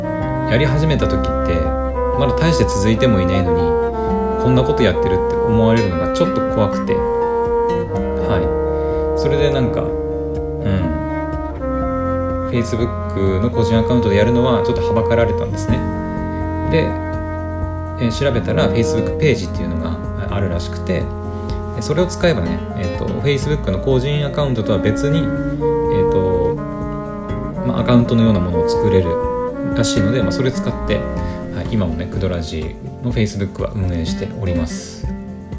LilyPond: \new Staff \with { instrumentName = "bassoon" } { \time 4/4 \tempo 4 = 61 dis'4 c'4 b4 c'8 ais8 | a4 ais4 c'4 ais4 | dis2. dis'8. c'16~ | c'8. gis4 ais2 dis'16~ |
dis'2~ dis'8. dis4 gis16~ | gis1~ | gis4 cis'4 ais4 gis4 | fis8 gis8 ais8 b8 cis'4 gis4 | }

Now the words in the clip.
やり始めた時ってまだ大して続いてもいないのにこんなことやってるって思われるのがちょっと怖くてはい。それでなんかうん。Facebook の個人アカウントでやるのはちょっとはばかられたんですね。で えー、調べたら Facebook ページっていうのが あるらしくて それを使えばね、えーと、Facebook の個人アカウントとは別に、えーとまあ、アカウントのようなものを作れるらしいので、まあ、それ使って、はい、今もねクドラジの Facebook は運営しております